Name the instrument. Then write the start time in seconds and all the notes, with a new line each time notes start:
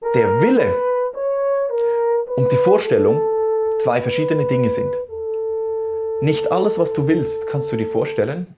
horn
0.02 A#4
0.56 B4
1.13 C#5
1.69 A#4
2.27 B4
2.82 A4
3.95 B4
5.08 A4